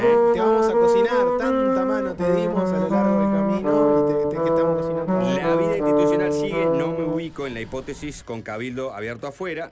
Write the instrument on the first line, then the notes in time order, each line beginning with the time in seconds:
bassoon
0.00 A#3
0.36 A3
0.71 A#3
1.07 B3
1.39 C4
2.18 F3
2.53 F#3
2.88 G3
3.62 D3
4.33 E3
5.06 F#3
5.40 E3
5.77 D3
6.49 E3